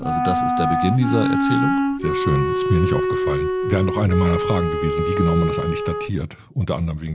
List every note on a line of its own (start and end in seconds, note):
0.00 0.98 B3
0.98 1.99 C#4
1.99 4.03 F#4
4.07 6.09 G#4